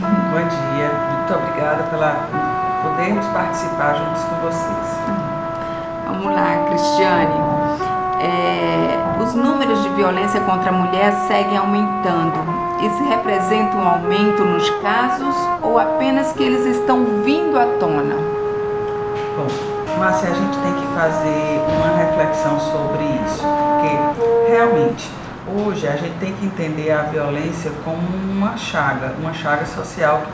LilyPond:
\new Staff \with { instrumentName = "trombone" } { \time 4/4 \tempo 4 = 77 e'2. fis'4 | e'1 | d'2 fis'4 e'4 | cis'4 fis'2. |
f'4 fis'4 gis'4 fis'8 f'8 | dis'4 gis'2.~ | gis'4. dis'8 cis'4 dis'4~ | dis'2 d'4 ais4 | }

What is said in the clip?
Bom dia, muito obrigada pela podermos participar juntos com vocês. Vamos lá, Cristiane. É, os números de violência contra a mulher seguem aumentando. Isso representa um aumento nos casos ou apenas que eles estão vindo à tona? Bom, Márcia, a gente tem que fazer uma reflexão sobre isso, porque realmente hoje a gente tem que entender a violência como uma chaga, uma chaga social que